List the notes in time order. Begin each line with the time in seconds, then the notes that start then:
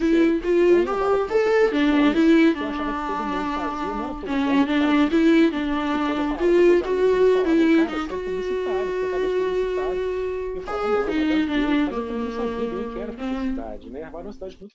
0.00 E4
0.43 F4
0.86 G4
1.29 A4
1.72 D4
2.14 E4
2.54 D4
4.26 C#4
4.66 D4
5.11 E4
5.51 D4
6.39 F4
6.85 F#4
7.44 E4
7.87 D#4
8.09 F#4
10.66 G#4
11.08 D#4
11.47 D4
11.90 A#3
13.17 C4